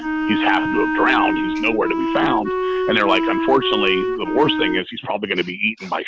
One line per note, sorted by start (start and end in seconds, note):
0.00 1.80 D#4
1.81 2.41 E4
2.41 2.99 F#4
2.99 3.57 E4
3.57 4.17 F#4
4.22 4.79 D#4